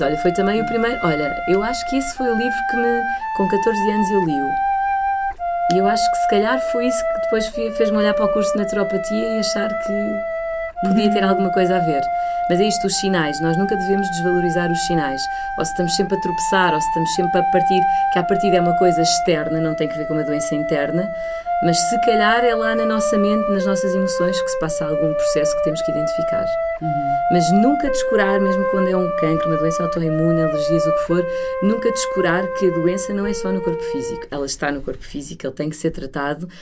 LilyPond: \new Staff \with { instrumentName = "flute" } { \time 4/4 \tempo 4 = 56 f''2 g''4 a''4 | g''4 f''4 e''4 d''4 | e''2 f''2 | g''2. a''4 |
g''4 f''4 e''2 | f''4 d''4 c''4 d''4 | e''4 f''4 c''4 d''4 | dis''8 d''8 c''2 ais'4 | }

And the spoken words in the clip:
Olha, foi também o primeiro. Olha, eu acho que esse foi o livro que me, com 14 anos eu li-o. E eu acho que se calhar foi isso que depois fe- fez-me olhar para o curso de naturopatia e achar que podia ter alguma coisa a ver. Mas é isto, os sinais. Nós nunca devemos desvalorizar os sinais. Ou se estamos sempre a tropeçar, ou se estamos sempre a partir, que a partida é uma coisa externa, não tem que ver com uma doença interna, mas se calhar é lá na nossa mente, nas nossas emoções, que se passa algum processo que temos que identificar. Mas nunca descurar, mesmo quando é um cancro, uma doença autoimune, alergias, o que for, nunca descurar que a doença não é só no corpo físico. Ela está no corpo físico, ele tem que ser tratado,